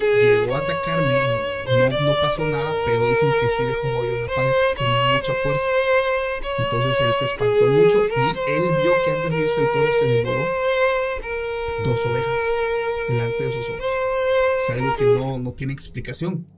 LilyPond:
\new Staff \with { instrumentName = "violin" } { \time 4/4 \tempo 4 = 126 gis'4 cis''2~ cis''8 c''8 | d''4 ais'2.~ | ais'4 c''4 cis''4 c''4~ | c''4. cis''2 gis'8~ |
gis'4 ais'8 c''2 ais'8~ | ais'4. c''2 ais'8~ | ais'1~ | ais'4 c''2 ais'8 gis'8 | }